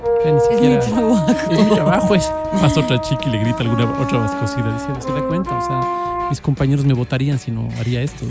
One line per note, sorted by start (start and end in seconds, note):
0.00 0.91 A#3
0.93 3.63 D#4
3.63 5.00 C#4
5.00 5.45 C4
5.45 6.36 F4